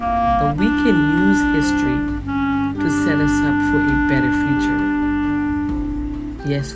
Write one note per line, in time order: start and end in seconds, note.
0.00 0.54 A#3
0.55 2.22 D4
2.22 2.74 C#4
2.74 6.35 D4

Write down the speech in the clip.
but we can use history to set us up for a better future. Yes,